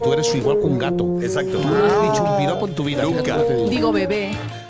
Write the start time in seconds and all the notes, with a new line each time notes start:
0.00 A#3
0.42 G#3
0.63 F#3
0.83 F3
1.24 F#3
1.68 G#3
2.08 C#3
2.92 C#4
3.11 B3
3.34 A#3
3.75 D#4
3.95 C#4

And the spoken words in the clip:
Tú eres igual que un gato. Exacto. Tú no has dicho un piropo en tu vida. Nunca. Te digo. Digo bebé.